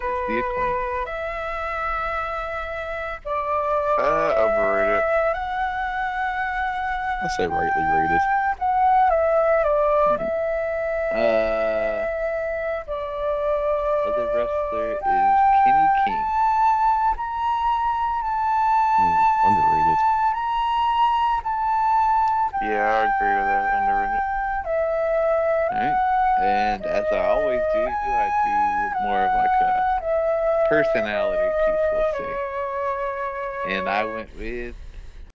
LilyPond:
\new Staff \with { instrumentName = "flute" } { \time 4/4 \tempo 4 = 56 b'4 e''2 d''4 | e''4 fis''2 g''4 | fis''8 e''8 d''8 e''2~ e''8 | d''2 g''4 a''4 |
ais''4 a''2 ais''4 | a''4 g''2 e''4 | fis''4 dis''4 gis''4 fis''4 | e''4 dis''4 cis''2 | }